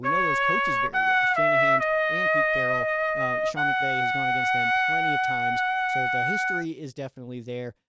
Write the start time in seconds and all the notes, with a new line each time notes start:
0.03 C#5
0.92 F#5
1.35 E5
1.79 D#5
3.55 F#5